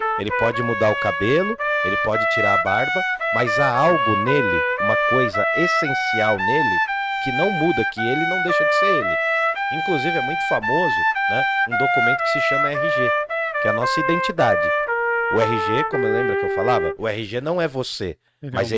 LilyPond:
\new Staff \with { instrumentName = "trumpet" } { \time 4/4 \tempo 4 = 113 a'8 b'8 cis''2 d''4 | e''4 fis''4 e''8 d''8 cis''4 | b'4 d''4 e''4 fis''4 | a''4 g''2 fis''4 |
d''4 e''4 g''2 | a''4 g''4 f''4 e''4 | d''4 e''8 d''8 c''4 d''4 | ais'4 a'4 g'2 | }